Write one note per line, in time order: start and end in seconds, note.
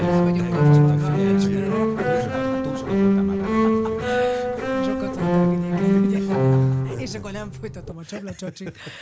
0.00 0.55 F3
0.55 1.12 D3
1.12 1.69 G3
1.69 1.98 A3
2.01 2.28 B3
2.28 2.85 C4
2.87 3.45 G3
3.45 4.01 A3
4.01 4.59 B3
4.61 5.18 C4
5.20 5.76 F3
5.76 6.32 G3
6.32 6.90 C3